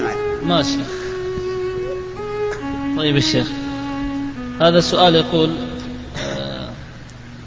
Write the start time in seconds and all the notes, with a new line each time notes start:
0.00 G#4
0.41 C#4
0.86 F#4
2.15 G#4
2.59 C#4
3.04 D#4
3.46 C#4
4.35 B3